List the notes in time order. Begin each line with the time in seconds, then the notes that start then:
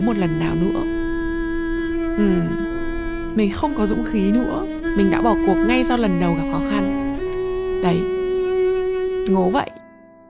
0.00 E4
3.62 D#4
4.82 E4
6.01 C#4
7.17 F#4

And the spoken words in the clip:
một lần nào nữa. Ừ mình không có dũng khí nữa mình đã bỏ cuộc ngay sau lần đầu gặp khó khăn. Đấy, ngố vậy.